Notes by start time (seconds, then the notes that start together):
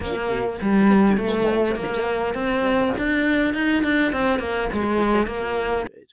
0.00 A#3
0.61 G3
1.17 A3
1.75 A#3
2.34 C4
2.97 D4
3.54 D#4
3.83 D4
4.12 C4
4.39 A#3
4.72 G#3
5.26 A#3